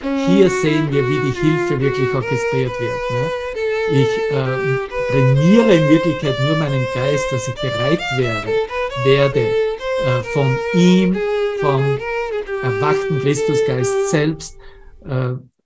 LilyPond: \new Staff \with { instrumentName = "violin" } { \time 4/4 \tempo 4 = 135 cis'4 fis'8 e'8 fis'4 f'4 | fis'4 ais'4 b'2 | a'2 g'4 b'4 | c''2 d''4 c''4~ |
c''4 d''4 f''8 e''8 a'8 b'8 | cis''4 a'4 c''4 ais'4~ | ais'4 gis'4 g'8 gis'8 ais'8. gis'16 | g'2 a'4 g'4 | }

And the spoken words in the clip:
Hier sehen wir, wie die Hilfe wirklich orchestriert wird. Ne? Ich äh, trainiere in Wirklichkeit nur meinen Geist, dass ich bereit wäre, werde äh, von ihm, vom erwachten Christusgeist selbst, äh,